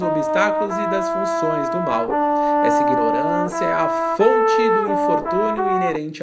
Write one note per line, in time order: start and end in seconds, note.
0.00 0.68 D#4
0.68 2.08 E4
2.10 3.49 D4
3.51 4.19 E4
4.19 4.87 A4
4.87 5.22 D4
5.24 5.57 E4
5.57 5.92 F#4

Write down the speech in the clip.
obstáculos e das funções do mal. Essa ignorância é a fonte do infortúnio inerente